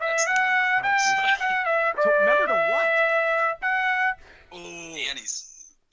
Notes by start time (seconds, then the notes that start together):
0.00 E5
0.26 F#5
0.83 G5
1.39 F#5
1.65 E5
1.96 D5
2.47 E5
3.61 F#5